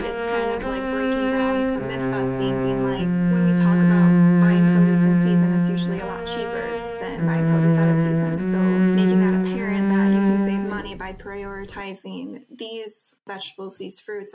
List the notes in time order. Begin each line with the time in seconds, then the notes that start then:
0.00 A#3
0.62 C4
1.78 C3
2.98 F3
5.99 A#3
7.17 E3
8.37 F#3
9.57 G3